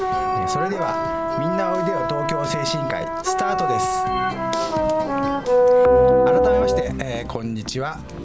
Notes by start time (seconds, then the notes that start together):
0.00 F#4
0.73 E4
3.25 F#4
4.34 E4
4.70 D#4
5.06 C#4
5.42 B3